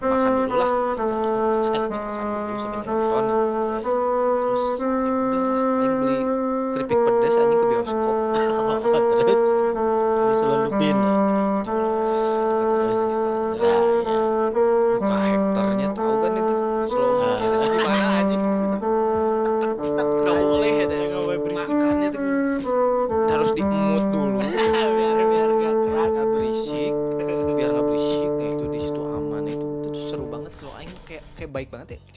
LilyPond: \new Staff \with { instrumentName = "bassoon" } { \time 4/4 \tempo 4 = 63 c'8 b8 a4 gis4 a4 | b4 c'2~ c'16 ais8.~ | ais16 a4 ais4 a4 g8.~ | g16 a2 ais8 a8 ais8 g16~ |
g8. a4 b8 a8 g4 a16~ | a8. d2 d'8 cis'8 b16~ | b16 a8 g4 a2~ a16 | d1 | }